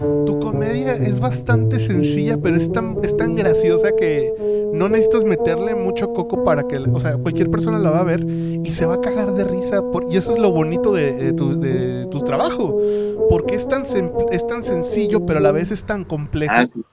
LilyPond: \new Staff \with { instrumentName = "tuba" } { \time 4/4 \tempo 4 = 123 d4 cis4 b,4 a,4 | d4 e8 fis8 gis8 e8 a4~ | a4 gis4 a4 ais4~ | ais4 b4 b,4 e4~ |
e2 b2~ | b4 ais4 b4 e4 | fis4 b4 gis4 a8 b8 | cis'8 b8 ais4 b8 gis8 f8 g8 | }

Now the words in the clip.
Tu comedia es bastante sencilla, pero es tan, es tan graciosa que no necesitas meterle mucho coco para que, o sea, cualquier persona la va a ver y se va a cagar de risa. Por, y eso es lo bonito de, tu, de tu trabajo, porque es tan, es tan sencillo, pero a la vez es tan complejo. Ah,